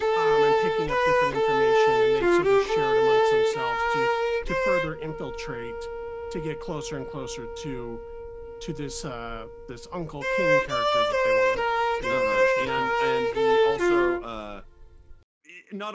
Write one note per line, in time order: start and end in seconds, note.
0.00 0.87 A4
0.88 1.32 B4
1.34 2.21 A4
2.21 2.43 F4
2.43 2.65 G4
2.68 3.53 A4
3.53 4.42 A#4
4.47 4.90 C5
4.90 10.21 A#4
10.21 10.65 C5
10.69 11.11 D5
11.11 11.56 C5
11.56 12.00 A#4
12.02 12.66 C5
12.66 13.33 A#4
13.34 13.78 A4
13.78 14.23 F4